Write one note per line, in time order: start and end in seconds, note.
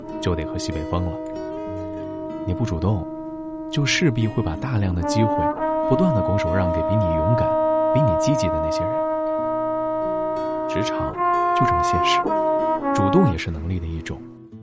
0.00 4.99 D#4
4.99 5.55 D4
5.58 11.13 D#4
11.13 12.24 F4
12.27 12.80 D#4
12.80 13.35 C#4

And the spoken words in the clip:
就得喝西北风了。你不主动，就势必会把大量的机会不断的拱手让给比你勇敢、比你积极的那些人。职场就这么现实，主动也是能力的一种。